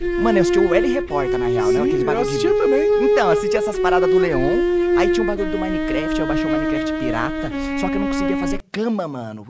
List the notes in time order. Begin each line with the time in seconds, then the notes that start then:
0.00 F4
1.08 F#4
2.15 G#4
3.74 F#4
4.29 F4
5.36 D#4
7.50 C#4